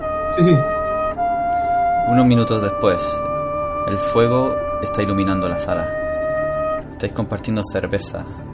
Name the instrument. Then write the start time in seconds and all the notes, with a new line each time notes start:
flute
0.00 D#5
1.15 F5
2.29 D5
5.67 D#5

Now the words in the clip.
Sí, sí. Unos minutos después, el fuego está iluminando la sala. Estáis compartiendo cerveza